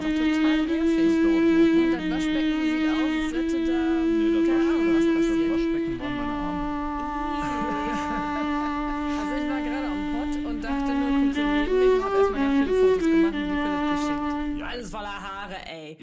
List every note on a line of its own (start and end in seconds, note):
0.00 0.67 D#4
0.67 1.98 E4
1.98 3.31 D#4
3.33 5.99 E4
6.00 10.66 D4
10.66 11.32 C#4
11.35 11.67 D4
11.67 12.00 F#4
12.00 12.33 G4
12.34 12.66 C#4
12.66 12.99 F#4
13.00 13.32 E4
13.32 14.65 D4